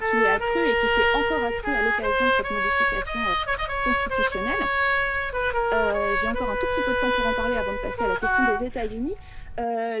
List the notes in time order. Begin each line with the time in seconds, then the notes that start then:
0.00 A4
0.39 A#4
1.63 G#4
2.02 C5
2.43 C#5
3.06 D#5
3.46 C#5
3.58 D#5
3.68 C#5
4.09 C5
4.30 C#5
5.33 B4
5.53 A#4
5.93 C#5
6.34 B4
7.97 A#4
8.21 F#4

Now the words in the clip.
qui est accrue et qui s'est encore accrue à l'occasion de cette modification euh, constitutionnelle. Euh, j'ai encore un tout petit peu de temps pour en parler avant de passer à la question des États-Unis. Euh,